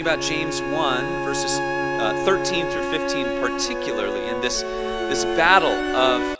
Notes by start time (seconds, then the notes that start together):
0.00 C#3 F4 C#5 G#5
2.75 C#4
3.65 B3
4.53 A3 F#4 F#5
4.97 F4
5.48 D4 F#4
5.93 B4